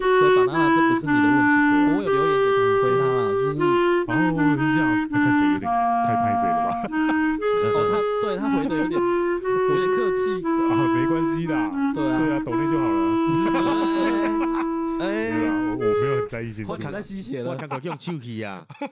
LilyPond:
\new Staff \with { instrumentName = "clarinet" } { \time 4/4 \tempo 4 = 118 fis'4 e'4 d'2 | g'2. f'4 | dis'8 d'8 dis'4 d'4 ais4~ | ais4. dis'4 gis'4.~ |
gis'8 cis'8 dis'8 f'4 fis'4.~ | fis'8 e'2 dis'8 cis'8 dis'8~ | dis'8 e'2.~ e'8~ | e'2 dis'4 gis'4 | }